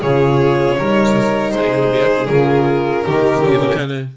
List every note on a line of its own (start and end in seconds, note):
0.00 0.78 C#3
0.00 0.78 F4
0.00 0.76 G#4
0.00 1.50 C#5
0.78 1.53 G3
0.78 2.28 D#4
0.78 1.54 A#4
1.50 2.29 G#3
1.50 3.05 G#4
1.50 2.26 C5
2.28 3.05 C#3
2.28 3.04 F4
2.28 3.79 A#4
3.04 3.80 D#3
3.04 3.42 D#4
3.04 3.80 G4
3.42 3.80 C#4